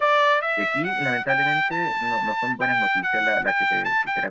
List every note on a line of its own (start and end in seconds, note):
0.00 0.41 D5
0.41 0.84 E5
0.84 1.26 F#5
1.27 1.70 G5
1.70 2.56 A5
2.60 3.02 G5
3.02 3.45 F#5
3.46 3.84 G5
3.84 4.05 A5
4.06 4.27 G5